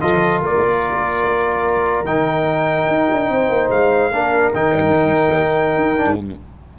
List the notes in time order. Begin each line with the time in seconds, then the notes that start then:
0.00 F3 F4 A4 D#5
0.40 A#3 A#4 D5
2.03 D#3 D#4 G5
2.88 D#4
3.12 D4
3.28 C4 C5
3.48 A#3
3.69 G#3 F5
4.10 A#3 D4 A#4
4.53 D#3 D#4 G5
5.76 D#4
5.97 D4